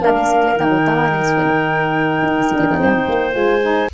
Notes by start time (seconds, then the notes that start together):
0.00 A#3 D4 A#4 F5
0.56 D#3 D#4 G5
2.22 D#4
2.53 D4
2.78 C4 C5
3.08 A#3
3.31 G#3 F4 G#5
3.61 D#4